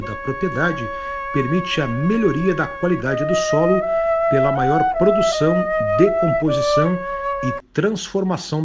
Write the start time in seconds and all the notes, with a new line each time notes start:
0.01 C#5
3.05 D#5
3.81 E5
4.55 F#5
4.93 E5
5.31 D#5
6.04 E5
6.47 D5
6.84 C#5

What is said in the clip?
da propriedade permite a melhoria da qualidade do solo pela maior produção, decomposição e transformação